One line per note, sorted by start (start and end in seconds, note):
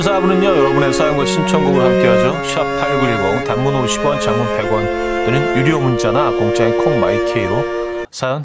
0.00 1.18 C#4
0.00 1.16 F4
0.00 1.15 G#4
0.00 1.70 C#5
1.16 2.32 F#3
1.16 2.31 F#4
1.16 1.73 A#4
1.73 2.30 C5
1.73 2.31 D#5
2.30 3.47 C#3
2.30 4.61 G#4
2.30 3.45 C#5
2.30 3.45 F5
3.45 4.60 G#3
3.45 5.76 C5
3.45 4.60 D#5
4.60 5.76 A3
4.60 8.05 F4
4.60 5.76 F5
5.76 8.05 A#3
5.76 8.05 A#4
5.76 8.05 D5